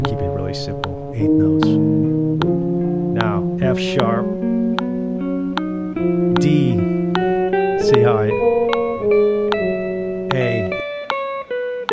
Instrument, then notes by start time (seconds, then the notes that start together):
tuba
0.00 C#3
1.18 D#3
2.41 F3
3.61 F#3
5.97 F3
7.17 F#3
7.79 G#3
8.39 A#3
8.99 G#3
9.58 F#3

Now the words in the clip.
to keep it really simple. Eighth notes. Now, F sharp, D. See how I. A.